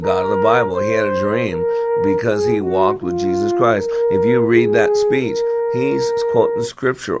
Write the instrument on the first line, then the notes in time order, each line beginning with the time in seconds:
horn
0.02 A#4
0.74 C5
1.50 A#4
2.25 G#4
2.59 F#4
3.01 F4
3.76 A#4
4.51 G#4
5.21 A#4